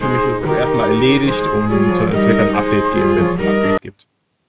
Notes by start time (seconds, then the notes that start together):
0.00 G#3 D#4 G#4 C5
0.43 D#3 G4 A#4
1.26 G#3 G#4 C5
1.69 G3 F4 C#5
1.88 F3
2.11 G3 D#4 A#4 D#5
2.52 G#3 G#4 C5
2.95 G3 F4
3.16 F3 C#5
3.37 G3 D#4 A#4 D#5
3.62 D4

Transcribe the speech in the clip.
Für mich ist es erstmal erledigt und äh, es wird ein Update geben, wenn es ein Update gibt.